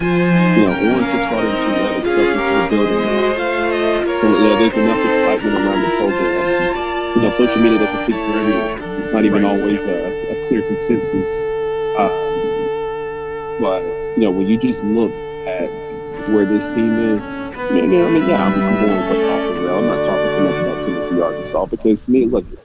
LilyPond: <<
  \new Staff \with { instrumentName = "violin" } { \time 4/4 \tempo 4 = 89 gis''4 g''8 f''8 dis''4 f''4 | dis''4 f''8 dis''8 cis''4 c''4 | ais''4 a''2 g''4 | a''8 g''8 fis''2.~ |
fis''1~ | fis''1~ | fis''2. e''4~ | e''8 d''2.~ d''8 | }
  \new Staff \with { instrumentName = "violin" } { \time 4/4 c''4 ais'2 gis'8 ais'8 | c''2 ais'4 a'4 | ais'4 c''4 d''2 | cis''4 a'2.~ |
a'1~ | a'1~ | a'2 b'2 | a'4 fis'2. | }
  \new Staff \with { instrumentName = "viola" } { \time 4/4 f'8 dis'8 cis'4 dis'4 f'8 g'8 | gis'8 fis'8 f'2 dis'4 | f'2. e'8 d'8 | e'4 d'2.~ |
d'1~ | d'1~ | d'1 | cis'4 a2. | }
  \new Staff \with { instrumentName = "cello" } { \time 4/4 f4 ais4 c'4 cis'4 | gis4 a4 ais4 c'4 | d'8 e'8 f'4 ais2 | a4 d'2 d4~ |
d1~ | d1 | d'4. cis'8 b8 a8 g4 | a4 d2. | }
>>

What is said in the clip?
you know, orange is starting to let itself into the building now. So you know, there's enough excitement around the program, and you know, social media doesn't speak for everyone. It's not even right. always yep. a, a, clear consensus. Um, but you know, when you just look at where this team is, I mean, I mean, yeah, I'm, I'm going way off the rail. I'm not talking too much about Tennessee, Arkansas, because to me, look,